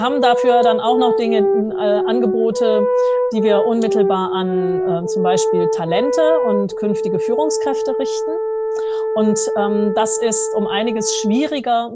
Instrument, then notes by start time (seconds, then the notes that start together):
horn
0.00 B4
0.83 A4
1.22 G4
1.67 F#4
2.51 B4
3.32 A4
3.74 G4
4.16 F#4
5.01 A4
5.83 B4
6.68 A4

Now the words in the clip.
haben dafür dann auch noch Dinge, äh, Angebote, die wir unmittelbar an äh, zum Beispiel Talente und künftige Führungskräfte richten. Und ähm, das ist um einiges schwieriger,